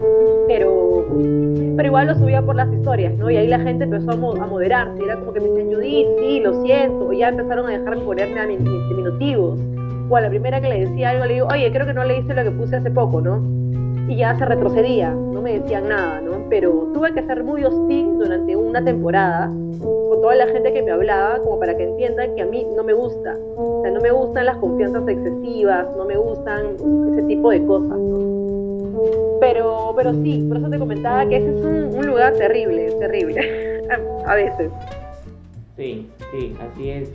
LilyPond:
\new Staff \with { instrumentName = "tuba" } { \time 4/4 \tempo 4 = 56 a4 d4 a,4 e4 | fis4 gis8 a8 b2 | b,1~ | b,4. b4 cis'4 dis'8~ |
dis'8 e'4 e4 a4.~ | a2 ais4 b4 | cis'4 d'4 g4 a4 | d4 gis4 a2 | }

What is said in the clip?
pero, pero igual lo subía por las historias, ¿no? Y ahí la gente empezó a, moderarse, era como que me decían, Judith, sí, lo siento, o ya empezaron a dejarme ponerme a mis, diminutivos, o a la primera que le decía algo le digo, oye, creo que no leíste lo que puse hace poco, ¿no? Y ya se retrocedía, no me decían nada, ¿no? Pero tuve que ser muy hostil durante una temporada con toda la gente que me hablaba, como para que entiendan que a mí no me gusta no me gustan las confianzas excesivas, no me gustan ese tipo de cosas. Pero, pero sí, por eso te comentaba que ese es un, lugar terrible, terrible, a, veces. Sí, sí, así es.